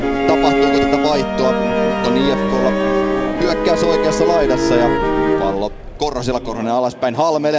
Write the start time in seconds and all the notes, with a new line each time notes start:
0.00 C#4 G#4 F5
1.10 G3 A#3 A#4 D#5
2.19 D#4 C#5
2.77 G4
3.36 G#3 G#4 B4
4.44 C#3 E4 A#4
4.99 D#3 D#4 G4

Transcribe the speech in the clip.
tapahtuuko tätä vaihtoa. Nyt on IFKlla hyökkäys oikeassa laidassa ja pallo Korhosella Korhonen alaspäin Halmelle.